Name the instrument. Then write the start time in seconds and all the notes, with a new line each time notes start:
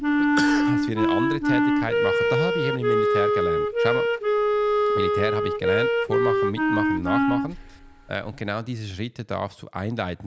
clarinet
0.00 D4
0.92 E4
1.39 D4
1.87 A#4
2.79 G#4
3.72 A#4
4.20 G#4
5.60 A#4
6.08 G4
6.52 D#4
7.01 C#4